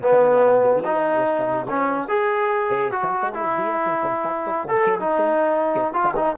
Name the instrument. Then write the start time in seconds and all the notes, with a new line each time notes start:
trombone
0.02 B3
0.83 D#4
1.69 C#4
2.08 G#4
2.91 F#4
3.34 E4
4.68 A4
5.00 D#4
5.93 F4
6.16 D#4